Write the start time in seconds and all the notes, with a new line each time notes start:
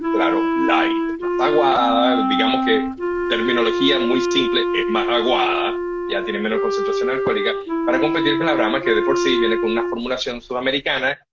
0.00 E4
1.18 F4
1.76 C4
2.97 F4
6.50 G4
7.66 E4
8.81 F4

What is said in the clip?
claro, light, más aguada, digamos que terminología muy simple, es más aguada, ya tiene menos concentración alcohólica, para competir con la Brahma, que de por sí viene con una formulación sudamericana